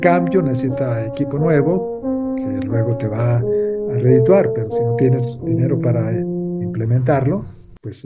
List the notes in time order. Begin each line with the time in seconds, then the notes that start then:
0.00 C4
0.68 C#4
1.37 A#3
2.01 C4
2.70 C#4
3.40 G#3
4.05 A3
4.69 A#3
5.43 E3
6.09 F3